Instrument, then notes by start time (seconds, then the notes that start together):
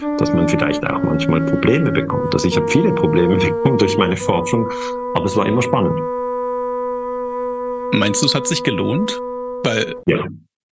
bassoon
0.00 D4
0.83 C#4
2.08 B3
2.50 A#3
4.17 B3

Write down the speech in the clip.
dass man vielleicht auch manchmal Probleme bekommt. Also ich habe viele Probleme bekommen durch meine Forschung, aber es war immer spannend. Meinst du, es hat sich gelohnt? Weil ja.